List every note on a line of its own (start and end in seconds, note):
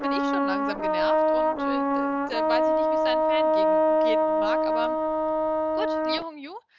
0.00 0.78 C#4
0.79 1.55 D#4
1.55 2.31 C#4
2.31 6.21 D#4